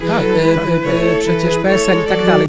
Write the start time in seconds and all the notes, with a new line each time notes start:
0.00 E3 E4 G#4 B4
0.19 F#3 A4
0.41 G#3 B4
0.63 E3
0.82 A3 C#5
1.03 A4
1.25 E3 B4
1.43 G#4
1.65 A3 A4 C#5
1.87 G#3
2.06 F#3 F#4 D5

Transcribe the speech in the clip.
Tak, e, tak, tak. Przecież PSL i tak dalej.